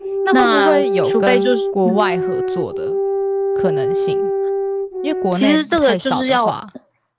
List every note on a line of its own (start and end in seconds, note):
0.00 1.77 G4
1.77 2.67 F#4
2.69 4.91 G4
4.91 5.36 F#4